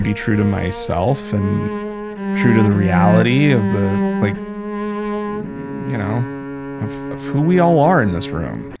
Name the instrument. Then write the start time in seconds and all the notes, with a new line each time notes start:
cello
0.02 A#3
1.08 G#3
2.16 G3
2.73 F3
3.26 G3
4.35 G#3
5.43 C#3